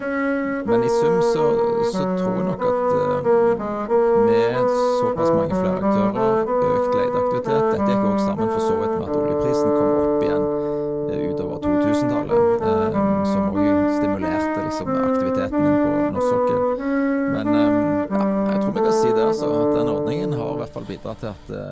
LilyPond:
\new Staff \with { instrumentName = "bassoon" } { \time 4/4 \tempo 4 = 93 cis'4 ais2 fis4 | b4 ais8 gis8 ais4 b4 | e8 fis8 g8 a8 b4. a8 | g4 a4 d2~ |
d2 d'4 ais8 a8 | g4 d'4 dis'4 c'4 | d'4 b4 cis'4 d'4 | g4 a4 d2 | }